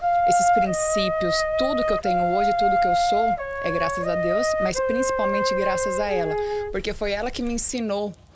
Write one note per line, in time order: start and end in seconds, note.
0.00 0.66 F5
0.66 2.00 D#5
2.03 3.38 F5
3.38 4.03 C#5
4.03 4.70 D#5
4.74 6.06 C5
6.06 6.74 G#4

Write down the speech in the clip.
esses princípios, tudo que eu tenho hoje, tudo que eu sou, é graças a Deus, mas principalmente graças a ela, porque foi ela que me ensinou